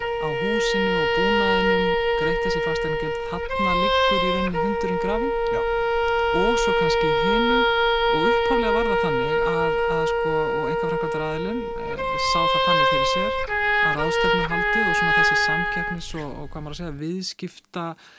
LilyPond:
\new Staff \with { instrumentName = "oboe" } { \time 4/4 \tempo 4 = 120 ais'1~ | ais'2. c''4~ | c''4 ais'2.~ | ais'1~ |
ais'1~ | ais'1 | c''2. gis'4 | ais'4 gis'2. | }